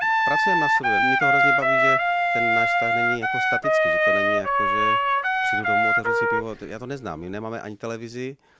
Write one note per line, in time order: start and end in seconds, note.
0.00 0.81 A5
0.82 1.20 G5
1.20 1.61 F5
1.61 1.98 E5
1.98 3.19 F5
3.21 3.61 F#5
3.63 4.44 D#5
4.44 5.23 C#5
5.23 5.63 F#5
5.63 6.04 F5
6.05 6.45 A#4